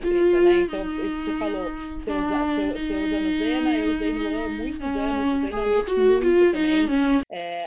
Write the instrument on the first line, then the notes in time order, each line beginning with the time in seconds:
viola
0.03 F4
0.68 D#4
2.07 D4
2.74 D#4
4.80 C#4
5.52 G#4
5.87 F#4
6.22 F4
6.54 D#4
6.87 C#4